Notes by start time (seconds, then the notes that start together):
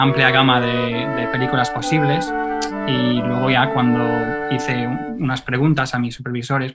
0.00 A#3 F#4 C#5 E5
0.44 B3 B4 D#5
0.88 C#4 E4 A4 E5
1.33 D4 F#5
1.81 B3 B4 G5
2.24 A3 F#4 F#5
2.47 G4
2.69 G3 A4 E5
2.92 F#3 D5
3.14 G3 B4 E5
3.55 A3 A4
3.63 C#4
3.81 D3 D4 F#5